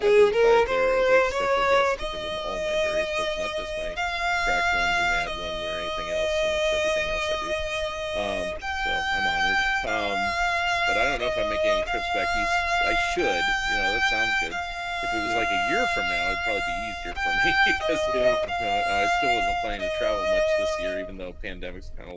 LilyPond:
\new Staff \with { instrumentName = "violin" } { \time 4/4 \tempo 4 = 91 gis'8 ais'8 c''4 cis''4 dis''4~ | dis''2 f''2 | dis''1~ | dis''4 g''2 f''4~ |
f''4 dis''4 f''2 | g''2 f''2~ | f''2 g''4 dis''4 | f''2 dis''2 | }